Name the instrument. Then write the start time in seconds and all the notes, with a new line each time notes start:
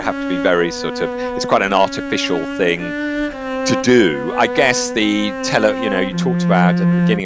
cello
0.00 C#4
0.54 B3
1.64 C#4
2.79 D4
3.32 C4
3.86 B3
5.00 C4
6.11 F3